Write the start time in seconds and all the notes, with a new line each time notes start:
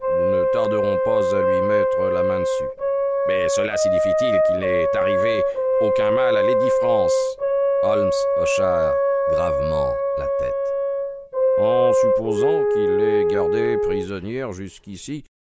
0.00 C5
2.77 C#5
3.70 D#5
4.61 C#5
5.54 C5
7.38 C#5
11.32 C5
12.24 G#4